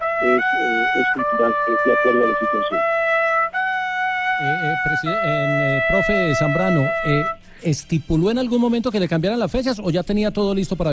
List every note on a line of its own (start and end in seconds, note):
0.00 0.38 E5
0.38 1.16 F#5
1.17 2.71 D5
2.71 3.49 E5
3.52 5.05 F#5
5.05 7.38 E5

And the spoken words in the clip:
es eh, estructurarse de acuerdo a la situación. Eh, eh, eh, profe Zambrano, eh, ¿estipuló en algún momento que le cambiaran las fechas o ya tenía todo listo para